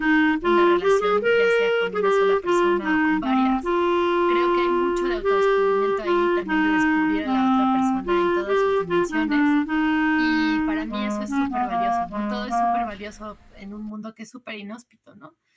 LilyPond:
\new Staff \with { instrumentName = "clarinet" } { \time 4/4 \tempo 4 = 149 dis'4 f'4 g'8 gis'8 ais'4~ | ais'8. gis'16 g'4 f'4 dis'4 | c'4 f'2.~ | f'4 g'2 f'4 |
dis'2 c'2 | f'4 g'4 f'8 dis'8 d'4 | dis'2. gis4 | cis'8 b8 ais4 gis4 ais4 | }